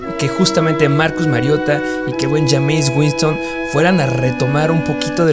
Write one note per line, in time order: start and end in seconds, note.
0.00 1.07 C#4
0.00 1.05 E4
0.00 1.04 A#4
0.00 1.05 E5
1.04 2.12 D#4
1.04 2.11 F#4
1.04 5.25 B4
1.04 2.10 F#5
2.10 4.22 E4
2.10 4.23 E4
2.10 5.25 G#5
4.22 5.25 B3
4.22 5.25 D4